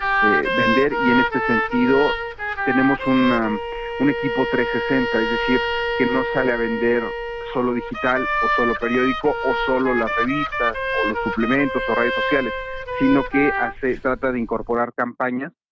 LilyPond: \new Staff \with { instrumentName = "oboe" } { \time 4/4 \tempo 4 = 140 g'4 c''4 ais'4 a'4 | ais'4. gis'8 g'4 c''4 | ais'1~ | ais'1~ |
ais'2~ ais'8 dis''8 d''4~ | d''8 dis''4 ais'4. gis'8 d''8 | dis''8 d''8 c''4 ais'8 dis''8 c''4~ | c''2 b'4 g'4 | }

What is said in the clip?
eh, vender y en este sentido tenemos un equipo 360, es decir, que no sale a vender solo digital o solo periódico o solo las revistas o los suplementos o redes sociales, sino que hace, trata de incorporar campañas